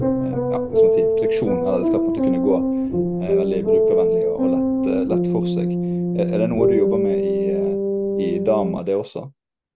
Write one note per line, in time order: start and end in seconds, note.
0.00 0.32 C4
0.32 0.68 B3
0.73 1.46 A3
1.46 1.81 B3
1.81 2.17 E4
2.17 2.90 C4
2.92 3.27 F3
3.27 3.63 G3
3.65 4.37 A3
4.37 5.08 C4
5.08 6.55 F3
6.58 8.78 G3